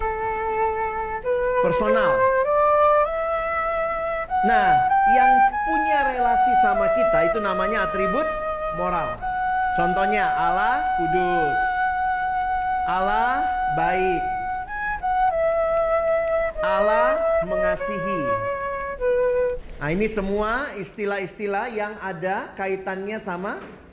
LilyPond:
\new Staff \with { instrumentName = "flute" } { \time 4/4 \tempo 4 = 98 a'2 b'4 c''4 | d''4 e''2 fis''4 | g''4 gis''4 fis''4 e''4 | dis''2. fis''4~ |
fis''1~ | fis''1 | gis''8 fis''8 e''2 dis''4 | e''8 dis''8 cis''2 b'4 | }